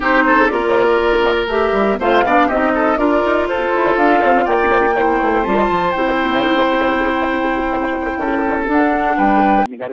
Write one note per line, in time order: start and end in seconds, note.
0.00 0.50 C4
0.00 0.49 D#4
0.00 0.23 G4
0.00 0.46 C5
0.26 0.51 A4
0.46 1.47 A#3
0.46 1.48 F4
0.46 1.46 D5
0.53 1.99 A#4
1.47 1.72 A3
1.47 1.98 G4
1.47 1.98 E5
1.72 1.97 G3
1.99 2.24 A3
1.99 2.25 F4
1.99 2.24 C5
1.99 2.49 F5
2.24 2.48 B3
2.24 2.50 D4
2.24 2.47 D5
2.47 2.97 C4
2.47 2.97 D#4
2.47 2.72 G4
2.47 2.97 D#5
2.74 2.98 A4
2.97 3.22 D4
2.97 4.95 F4
2.97 3.47 A#4
2.97 3.47 D5
3.25 3.48 D#4
3.48 3.73 F4
3.48 4.44 A4
3.48 3.97 C5
3.75 3.97 E4
3.97 4.21 D4
3.97 4.46 F5
4.23 4.46 C4
4.44 5.21 A#3
4.44 4.94 D5
4.44 5.43 G5
4.95 5.44 E4
4.95 8.19 C5
5.21 5.46 A3
5.43 5.70 G3
5.43 5.94 F4
5.43 5.91 A5
5.70 5.95 F3
5.91 8.16 C4
5.91 8.66 E4
5.91 8.64 G5
8.16 8.66 C#4
8.16 9.16 A4
8.67 9.17 D4
8.67 9.66 D4
8.67 9.18 F#5
9.16 9.66 G3
9.16 9.66 B4
9.16 9.66 G5